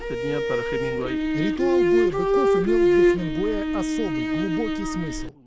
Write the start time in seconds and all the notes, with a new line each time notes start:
0.00 A#4
1.04 D#4
1.58 F4
2.11 G4
2.65 F4
3.17 D#4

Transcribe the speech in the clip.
Ритуал боя быков имел для Хемингуэя особый, глубокий смысл.